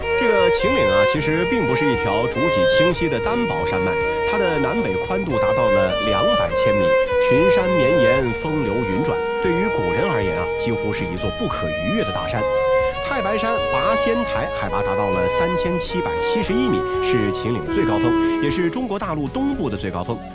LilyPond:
\new Staff \with { instrumentName = "violin" } { \time 4/4 \tempo 4 = 102 ais'4 c''4 ais'2 | c''4 ais'2.~ | ais'4 c''4 d''4 c''4 | b'4 c''4 ais'2~ |
ais'2. dis''4~ | dis''4 c''4 cis''2~ | cis''4 b'2 ais'4 | fis'2 e'2 | }